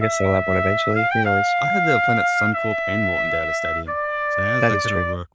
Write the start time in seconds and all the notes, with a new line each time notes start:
0.00 E5
0.95 F5
1.10 G5
1.25 F5
2.53 E5
3.87 D5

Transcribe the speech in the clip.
guess they'll have one eventually. Who knows? I heard they were playing at Suncorp and Moreton Daily Stadium. So how's That that, is true. work?